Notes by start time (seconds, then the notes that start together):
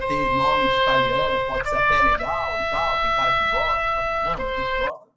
0.00 C5
1.65 D5
2.18 E5
4.37 C5